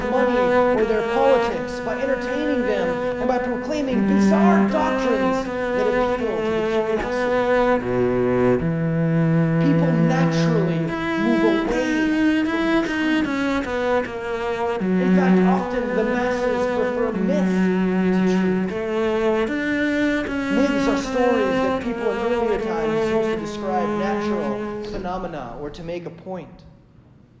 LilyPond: \new Staff \with { instrumentName = "cello" } { \time 4/4 \tempo 4 = 77 b4 ais4 b2~ | b4 g4 c'4 b4 | a4 b4 b,4 e4~ | e2 e'4 dis'4 |
e'8 dis'8 cis'8 b8 ais4 fis4 | b2 fis2 | a4 d'4 cis'4 c'4 | ais4 a4 gis2 | }